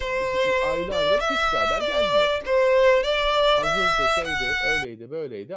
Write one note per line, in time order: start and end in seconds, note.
0.00 0.90 C5
0.91 1.20 D5
1.20 1.80 E5
1.80 2.40 D5
2.45 3.03 C5
3.03 3.63 D5
3.63 4.23 E5
4.25 4.85 F#5